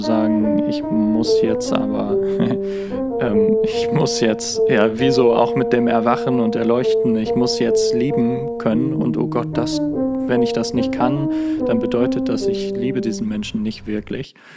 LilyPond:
\new Staff \with { instrumentName = "tuba" } { \time 4/4 \tempo 4 = 145 dis'4 d'4 dis'4 a8 b8 | c'4 g2 c'8 ais8 | a4 ais2 a4 | ais1~ |
ais8 a4 ais4 a4 ais8~ | ais4 dis2 dis'8 d'8 | c'4 ais4 c'8 d'8 dis'4 | b4 c'4 g2 | }